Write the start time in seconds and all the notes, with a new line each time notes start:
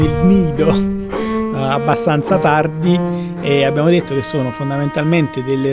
0.00 A#3
0.55 G3
1.16 A3
1.70 A#3
2.31 D#3
2.84 F3
3.43 A#3
4.01 D#4